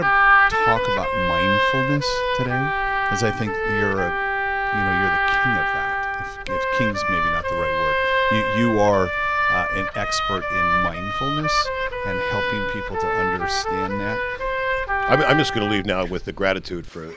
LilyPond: \new Staff \with { instrumentName = "oboe" } { \time 4/4 \tempo 4 = 121 g'4 a'8 b'8 c''2 | b'4 g'2 a'4 | g'1~ | g'4 c''4 d''4 c''4~ |
c''2 d''2 | dis''4 d''4 dis''4 d''8 c''8 | b'2 a'4 g'8 a'8 | b'4 c''4 g'2 | }